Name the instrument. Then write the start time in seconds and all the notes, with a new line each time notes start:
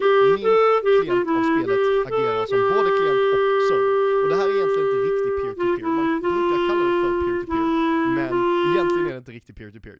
clarinet
0.00 G4
0.41 A4
0.83 G4
1.06 F4
1.24 E4
1.64 G4
2.08 A4
2.48 G4
5.57 F4
5.80 E4
6.20 F4
7.47 E4
8.28 F4